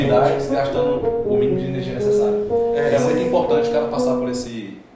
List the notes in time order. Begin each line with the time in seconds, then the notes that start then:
0.00 C#3
0.48 C#4
0.74 B3
1.02 A#3
1.24 G#3
1.48 F#3
1.98 G#3
2.49 A#3
2.98 B3
3.46 A#3
3.95 B3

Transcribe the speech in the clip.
atividade gastando o mínimo de energia necessário? É, É, muito aí. importante o cara passar por esse.